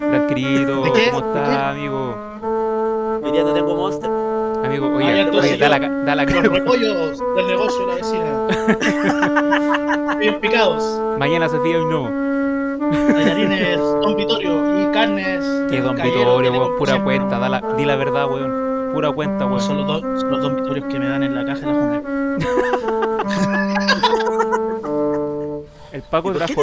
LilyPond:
\new Staff \with { instrumentName = "bassoon" } { \time 4/4 \tempo 4 = 75 d'8 cis'8 b8 a8 gis4 a4 | d4 a4 d'4 cis'4~ | cis'4 b4 a4 d'4~ | d'4 a4 b4 cis'4 |
d'4 d4 d'4 cis'4 | b4 g4 a8 b8 c'4 | g4 c'4 cis'4 d'8 cis'8 | b8 a8 g4 a4 d4 | }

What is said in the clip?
gran querido, ¿De qué? ¿cómo está, amigo? Hoy día no tengo Monster, pues. Amigo, Ah, oye, ya, oye, entonces da yo- la, da la Los repollos del negocio de la vecina. Bien picados. Mañana se fía y no. Tallarines Don Vitorio y carnes. Que Don Vitorio, weón, pura cuenta, da la, di la verdad, weón. Pura cuenta, weón. Son los, dos, son los Don Vitorios que me dan en la caja de la Junep. El ¿Y Paco ¿Por qué trajo.